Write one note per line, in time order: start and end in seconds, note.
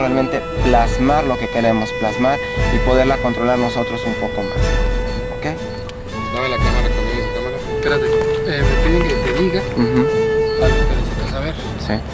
0.00 6.12 B4
6.12 6.72 C#5
6.72 7.64 B4
7.67 8.57 A4
8.57 9.79 B4
9.79 11.01 A4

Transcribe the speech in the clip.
realmente plasmar lo que queremos plasmar y poderla controlar nosotros un poco más. ¿Ok? Dame la cámara, cambiamos de cámara. Espérate, eh, me piden que te diga algo que necesitas saber. Sí.